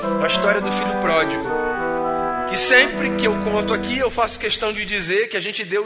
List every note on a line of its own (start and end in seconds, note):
0.00 0.29 E3
0.00 0.29 G3
0.00 0.58 E4
0.00 0.60 C5
0.29 0.58 F#3
0.29 0.58 A3
0.58 1.16 G3
0.58 1.16 B3
0.58 0.87 D4
0.58 1.17 B4
0.87 1.43 G4
1.16 1.45 C#3
1.16 1.43 E4
1.16 1.73 A4
1.43 1.75 D#3
1.43 2.73 B3
1.43 2.00 F#4
1.73 2.33 E3
1.73 2.31 G4
2.01 2.59 E4
2.32 2.89 B2
2.32 2.87 F#4
2.64 2.90 D#4
2.76 2.89 A3
2.87 4.05 E2
2.87 4.05 G3
2.87 4.05 B3
2.87 4.03 E4